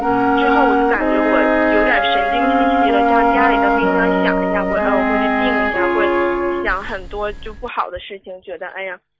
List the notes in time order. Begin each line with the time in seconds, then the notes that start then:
0.00 A#3 C#4 A#4 F#5
0.94 C4 D#4 G#4 D#5
1.90 C#4 F5
2.39 C4
2.86 A#3 A#4
3.34 G#3
3.80 F#3 D#5
4.75 G#3 C4 G#4
5.71 C#3 F4 C#5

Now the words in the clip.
嗯，之后我就感觉我有点神经兮兮了，像家里的冰箱响一下会，呃，我会去定一下，会想很多就不好的事情，觉得哎呀，